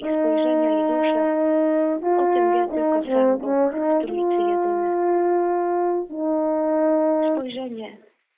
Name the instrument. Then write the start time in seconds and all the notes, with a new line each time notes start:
horn
0.02 D#4
2.01 F4
2.70 D#4
3.05 C4
3.39 C#4
3.71 D#4
4.07 F4
6.09 D#4